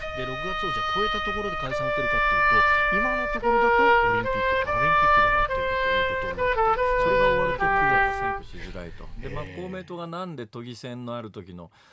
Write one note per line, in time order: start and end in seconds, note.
0.00 1.69 D#5
1.70 3.39 D5
3.42 4.23 A#4
4.23 4.65 C5
4.65 5.49 D5
5.49 6.33 C5
6.36 6.55 B4
6.55 6.76 A4
6.76 7.58 B4
7.58 8.43 G4